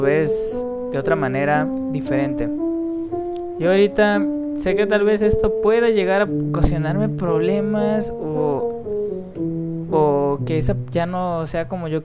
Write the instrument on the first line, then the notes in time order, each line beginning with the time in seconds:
tuba
0.00 G3
0.24 A3
0.50 B3
1.02 G3
1.52 C4
2.05 D4
2.57 E4
3.11 F4
3.61 C#4
4.12 D4
4.67 G3
5.21 A3
6.24 D3
7.25 A3
7.77 A#3
8.33 B3
8.57 A#3
8.84 G#3
9.08 F#3
9.35 E3
9.88 F#3
10.38 B2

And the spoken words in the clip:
ves de otra manera diferente. Yo ahorita sé que tal vez esto pueda llegar a ocasionarme problemas o, o que esa ya no sea como yo